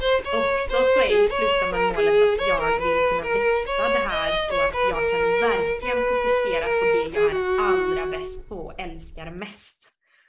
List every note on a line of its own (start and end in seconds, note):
0.00 0.21 C5
0.24 0.67 C#5
0.69 1.09 C5
1.09 1.30 G#4
1.30 1.72 C#5
1.72 1.93 A#4
1.95 2.38 G#4
2.38 2.59 C#5
2.59 2.79 A#4
2.79 3.22 B4
3.22 3.65 A#4
3.65 4.08 C#5
4.09 4.50 D#5
4.50 4.71 C#5
4.73 4.93 B4
4.93 5.79 A#4
5.81 6.63 B4
6.63 7.06 A#4
7.14 7.31 G#4
7.31 8.39 F#4